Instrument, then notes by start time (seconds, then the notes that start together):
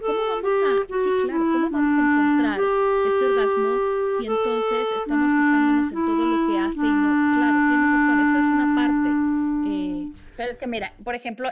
clarinet
0.00 A4
0.42 G4
0.89 F#4
1.29 E4
1.70 D4
2.55 G4
4.25 A4
5.06 D4
5.92 E4
6.75 D4